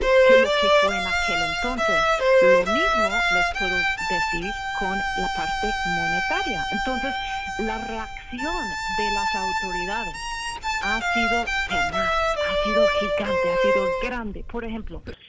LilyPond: \new Staff \with { instrumentName = "violin" } { \time 4/4 \tempo 4 = 136 c''4 d''4 f''2 | e''4 c''4 e''4 f''4 | g''4 a''4 g''2~ | g''1~ |
g''2. a''4~ | a''2. ais''4 | a''8 g''8 f''4 g''8 f''8 e''4 | d''2 c''2 | }